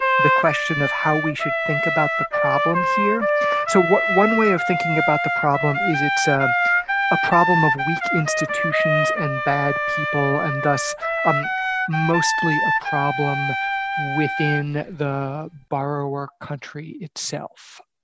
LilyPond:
\new Staff \with { instrumentName = "trumpet" } { \time 4/4 \tempo 4 = 131 c''4 d''2 e''4~ | e''4 d''4 c''4 d''4 | e''2 f''2 | e''8 f''8 g''4 f''4 g''4 |
a''4 g''8 f''8 dis''8 d''8 dis''4 | d''1 | e''4 fis''4 g''8 a''4. | g''1 | }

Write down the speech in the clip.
the question of how we should think about the problem here. So what one way of thinking about the problem is it's a, a problem of weak institutions and bad people and thus um, mostly a problem within the borrower country itself.